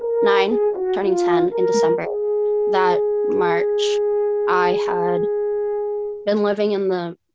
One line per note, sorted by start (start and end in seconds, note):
0.00 0.48 A#4
0.48 0.74 G#4
0.74 1.00 F#4
1.02 1.51 F4
1.51 2.01 A#4
2.02 6.30 G#4